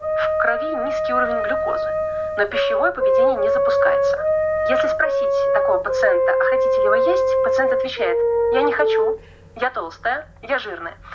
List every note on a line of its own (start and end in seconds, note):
0.00 2.50 D#5
2.51 2.93 C#5
2.97 3.34 C5
3.34 4.17 C#5
4.17 5.00 D#5
5.01 5.84 C#5
5.86 7.95 C5
7.96 8.78 A#4
8.78 9.19 A4